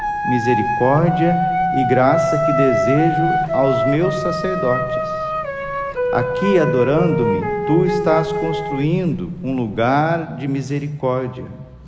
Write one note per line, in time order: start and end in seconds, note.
0.00 0.98 G#5
1.04 2.03 F#5
2.03 2.96 E5
2.96 3.46 F#5
3.47 3.97 E5
4.00 5.44 D#5
5.44 5.93 C#5
5.95 6.93 B4
6.93 7.41 A#4
7.41 8.88 G#4